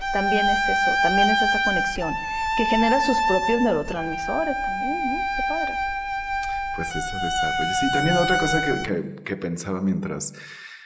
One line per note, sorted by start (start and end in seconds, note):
0.00 1.97 G5
2.00 3.95 A5
3.95 6.90 G5
6.90 8.87 F#5